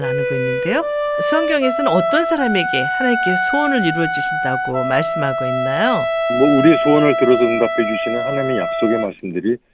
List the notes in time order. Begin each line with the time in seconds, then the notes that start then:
0.00 B4
0.79 D5
1.60 E5
2.37 F#5
4.72 E5